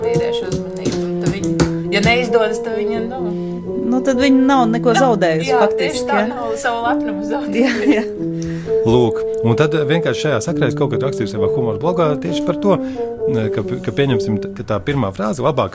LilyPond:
\new Staff \with { instrumentName = "tuba" } { \time 4/4 \tempo 4 = 132 ais4 fis4 f4 e4 | f4 ais4 gis8 fis8 f4 | fis4 b4 e2 | a4 b4 cis'4 d'4~ |
d'4 gis4 e4 a4~ | a2. d4 | g4 a4 ais8 c'8 d'4 | c'8 ais8 a8 g8 fis4 g4 | }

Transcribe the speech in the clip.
vīriešu uzmanību. un tad Viņi, ja neizdodas, tad viņa nu, Nu, tad viņi nav neko zaudējusi jā, tieši faktiski. tā jā. nav savu lepnumu zaudējusi. Jā, jā. Lūk, un tad vienkārši šajā sakrā es kaut kad rakstīju savā humora blogā tieši par to. Ka, ka pieņemsim, ka tā pirmā frāze labāk,